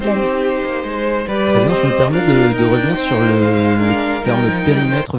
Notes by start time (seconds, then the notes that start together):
0.00 C4 D#4 G4 C5
0.64 A#3
0.83 G#3 C5
1.27 G3 G4 B4 D5
1.67 C4 C5 D#5
2.11 D4 F4 A#4 F5
2.51 D#4 G5
2.72 D4
2.94 C4 C5
3.17 A#3
3.37 G#3 F5
3.77 D4 A#4
4.21 G3 D#4 G5
4.46 F3
4.64 G3
4.85 D#3 C5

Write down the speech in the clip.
de l'année. Très bien, je me permets de, de revenir sur le, le, terme périmètre.